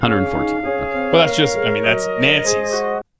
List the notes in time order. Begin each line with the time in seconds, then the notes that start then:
0.00 C#4 G#4 F5
0.32 D#4
0.63 C#4 G#4 C#5
0.93 C4
1.21 A#3 A#4
1.53 G#3
1.82 F#3 D#5
2.42 G#3 G#4 C5
2.71 F#4